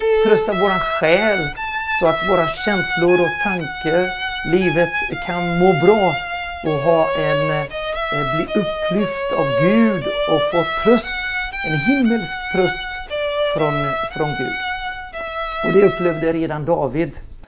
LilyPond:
\new Staff \with { instrumentName = "violin" } { \time 4/4 \tempo 4 = 117 a'4 e''4 fis''4 a''4 | e''4 fis''4 gis''4 fis''4~ | fis''4 gis''4 f''2~ | f''4 cis''2 dis''8 e''8~ |
e''8 dis''4 cis''2 d''8~ | d''8 e''4 fis''4 g''4 fis''8~ | fis''4. d''4 e''4 fis''8~ | fis''4. e''2~ e''8 | }